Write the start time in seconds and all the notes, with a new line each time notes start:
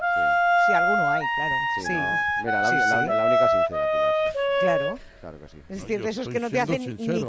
0.00 F5
1.20 A#5
1.83 G#5
2.45 F#5
3.07 E5
3.71 D#5
4.34 C#5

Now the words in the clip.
Sí. Si alguno hay, claro. Sí, Sí, ¿no? Mira, la, Sí, uni- la sí. uni- la única sincera, Pilar. Claro. Claro que sí. Es decir, de esos que no te hacen sincero, ni ¿eh?